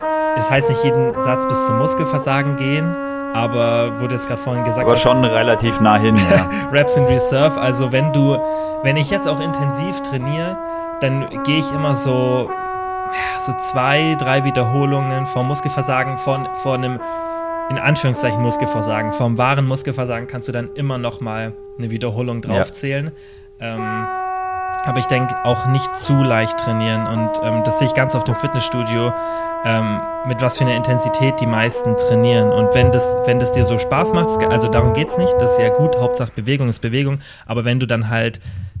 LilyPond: \new Staff \with { instrumentName = "trombone" } { \time 4/4 \tempo 4 = 53 dis'8 ais8 c'4 cis'2 | dis'4 cis'4 b8 cis'8 dis'4 | cis'4 e'4 cis'4 fis'4~ | fis'2. e'4 |
d'4 g'2.~ | g'4 fis'2 e'4 | dis'4 e'2 dis'4 | b2 a4 b4 | }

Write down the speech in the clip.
es heißt nicht jeden Satz bis zum Muskelversagen gehen, aber wurde jetzt gerade vorhin gesagt. Aber schon relativ nah hin, ja. Reps in Reserve, also wenn du, wenn ich jetzt auch intensiv trainiere, dann gehe ich immer so, so zwei, drei Wiederholungen vor Muskelversagen, vor, vor einem, in Anführungszeichen Muskelversagen, vom wahren Muskelversagen kannst du dann immer noch mal eine Wiederholung draufzählen. Ja. Ähm, aber ich denke auch nicht zu leicht trainieren und ähm, das sehe ich ganz auf dem Fitnessstudio, ähm, mit was für einer Intensität die meisten trainieren. Und wenn das, wenn das dir so Spaß macht, also darum geht es nicht, das ist ja gut, Hauptsache Bewegung ist Bewegung, aber wenn du dann halt